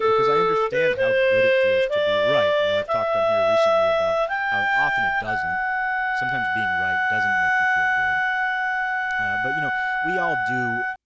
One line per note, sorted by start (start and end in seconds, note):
0.00 0.71 A4
0.72 0.95 B4
0.96 1.89 C5
1.89 2.84 D5
2.87 4.28 E5
4.28 5.23 G5
5.25 10.96 F#5